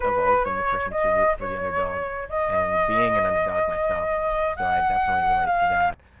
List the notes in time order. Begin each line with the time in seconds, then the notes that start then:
0.00 B4
0.44 C#5
0.90 D#5
1.39 C#5
2.29 D#5
4.56 F#5
5.46 F5